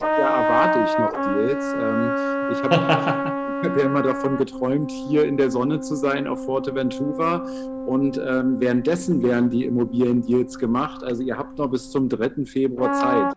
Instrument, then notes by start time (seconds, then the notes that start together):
trombone
0.02 D#4
1.14 C#4
4.44 C4
12.79 C#4